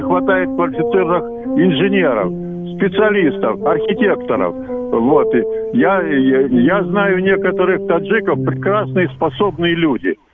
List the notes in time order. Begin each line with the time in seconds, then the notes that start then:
0.00 C4
0.73 A#3
1.44 C4
2.19 F3
2.91 G3
3.60 A3
3.96 B3
4.34 C4
4.66 B3
5.06 A3
5.76 G3
6.52 F3
7.26 G3
8.32 C3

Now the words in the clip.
хватает квалифицированных инженеров, специалистов, архитекторов. Вот. И я, я, я знаю некоторых таджиков, прекрасные, способные люди.